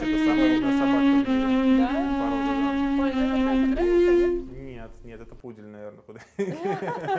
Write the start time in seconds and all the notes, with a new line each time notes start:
0.00 D#4
0.61 C#4
1.24 C4
1.88 C#4
3.12 C4
3.78 F4